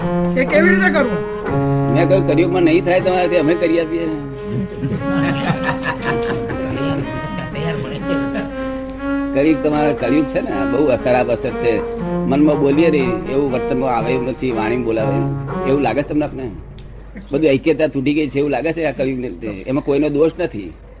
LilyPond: \new Staff \with { instrumentName = "double bass" } { \time 4/4 \tempo 4 = 120 f4 g4 gis4 cis4~ | cis2 gis2~ | gis2 cis'4 c'4 | ais4 c'8 cis'8 dis'4 gis4 |
cis'4 c'4 cis'4 c'8 ais8 | c'4 cis'4 gis4 ais4 | f4 dis8 f8 fis8 gis8 ais4 | dis4 gis4 cis4 fis4 | }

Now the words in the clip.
એ કેવી રીતે કરવું? મેં કહ્યું કરિયુગમાં નહીં થાય તમારાથી અમે કરી આપીએ. કરિયુગ તમારા કળિયુગ છે ને બહુ ખરાબ અસર છે. મનમાં બોલીએ નહીં એવું વર્તનમાં આવે એવું નથી વાણી બોલાવે એવું લાગે છે તમને આપને બધું ઐક્યતા તૂટી ગઈ છે એવું લાગે છે આ કરિયુગ એમાં કોઈનો દોષ નથી?